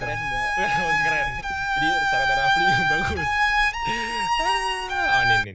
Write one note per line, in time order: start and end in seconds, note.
0.00 1.42 G#5
1.42 3.15 G5
3.16 3.73 G#5
3.73 4.88 A#5
4.89 5.44 G5